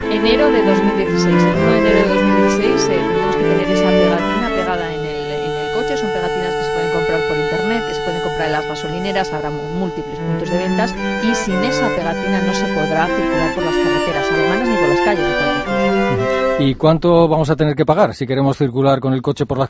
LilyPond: <<
  \new Staff \with { instrumentName = "violin" } { \time 4/4 \tempo 4 = 115 a'2~ a'8 b'8 c''4 | b'4 a'2 d''4 | e''4 fis''2.~ | fis''1~ |
fis''1 | a''4 g''4 fis''4 g''4~ | g''4. a''8 ais''4 g''4 | a''4 g''4 f''4 e''4 | }
  \new Staff \with { instrumentName = "violin" } { \time 4/4 e'2 f'4 g'8 a'8 | b'8 g'4 fis'16 e'16 fis'8 g'8 a'4 | b'8 a'2.~ a'8~ | a'1~ |
a'1~ | a'4 b'4 c''4 b'4~ | b'4 c''4 d''4. c''8~ | c''4 d''4 c''8 b'8 c''4 | }
  \new Staff \with { instrumentName = "viola" } { \time 4/4 c'2~ c'8 d'8 e'4 | d'4 e'8 a8 d'2~ | d'8 cis'8 d'2.~ | d'1~ |
d'1~ | d'1~ | d'4 e'4 f'4 g'4 | f'4. d'8 g'2 | }
  \new Staff \with { instrumentName = "cello" } { \time 4/4 a4 g4 f4 e8 fis8 | g4 cis4 d8 e8 fis4 | g8 a8 d2.~ | d1~ |
d2.~ d8 e8 | fis4 g8 a8 d4 g4~ | g4 c'4 d'4 e'4 | f'4 b4 g4 c'4 | }
>>